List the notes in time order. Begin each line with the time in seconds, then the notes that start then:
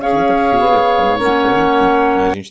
0.00 C#4 G#4 C#5 F5
0.58 B3
1.18 A#3 C#4 F#5